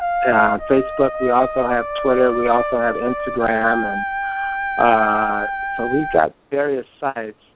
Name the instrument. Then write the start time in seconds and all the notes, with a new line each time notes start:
flute
0.00 F5
0.58 D#5
1.68 D5
3.39 G5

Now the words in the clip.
uh, Facebook. We also have Twitter. We also have Instagram, and uh, so we've got various sites